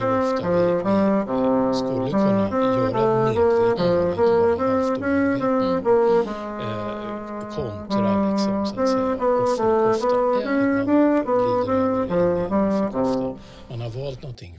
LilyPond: \new Staff \with { instrumentName = "bassoon" } { \time 4/4 \tempo 4 = 144 c'4 f4 g4 c4~ | c4 g4 c'4 a4 | ais4 f4 ais4 c'4 | cis'4 c'4 ais4 gis4~ |
gis2. g4~ | g4 c'4 b4 a4 | b4 cis'4 d'4 b4 | c'4 f4 g4 c4 | }